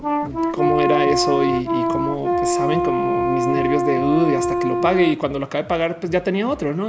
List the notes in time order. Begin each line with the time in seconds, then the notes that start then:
0.00 D4
0.30 E4
0.54 F4
1.62 E4
2.19 F4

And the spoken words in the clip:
cómo era eso y, cómo pues, saben como mis nervios de hasta que lo pague y cuando lo acabe de pagar pues ya tenía otro, ¿no?